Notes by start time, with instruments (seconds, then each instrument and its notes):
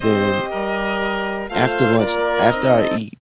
0.00 bassoon C4, horn G4, oboe C5, violin D#5
0.50 bassoon G3, oboe A#4
1.48 bassoon A3, horn F4, oboe C5, violin F5
1.98 bassoon A#3, oboe A#4, violin D5
2.48 bassoon C4, horn D#4, violin D#5
2.77 oboe A4